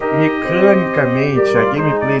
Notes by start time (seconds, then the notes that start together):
0.00 D#4 G4 A#4 D#5
0.43 C4 C5
1.34 G3 A#4 D5
1.54 F4
1.74 G#3 D#4 G#4 C5
2.00 D5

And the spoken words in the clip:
mecanicamente, a gameplay